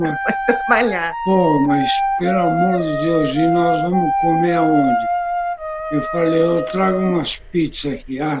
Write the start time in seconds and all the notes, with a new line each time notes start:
0.00 G5
0.84 G#5
1.10 A#5
1.66 G5
2.23 F5
2.77 D#5
3.34 F5
3.91 G5
4.46 F5
5.57 D#5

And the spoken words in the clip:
mais. Vai trabalhar. Pô, mas pelo amor de Deus, e nós vamos comer aonde? Eu falei, eu trago umas pizzas aqui. Ah,